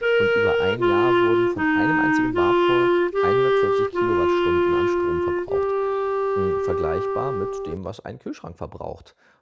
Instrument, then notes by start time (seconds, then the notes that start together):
clarinet
0.01 A#4
0.78 F4
1.55 D#4
2.32 F4
3.12 G4
3.92 F4
5.46 G4